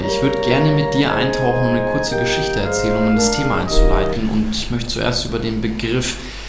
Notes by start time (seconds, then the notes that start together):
0.00 G3 A#3 C#5 A#5
1.06 G#3 D#4 C5 G#5
2.08 A#3 G4 G5
2.63 G#3 C5 F5
3.13 A#3 D4 A#4
3.39 G#4
3.65 D#3 A#3 G4 D#5